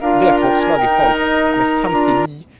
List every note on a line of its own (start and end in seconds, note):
0.00 0.77 D4
0.00 0.77 F4
0.00 2.26 A#4
0.00 0.38 F5
0.41 0.59 G5
0.59 0.77 G#5
0.77 1.91 D#4
0.77 1.90 D#4
0.77 1.15 G5
1.17 1.52 D#5
1.52 2.26 A#5
1.90 2.26 D4
1.90 2.26 F4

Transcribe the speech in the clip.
Det forslaget falt med 59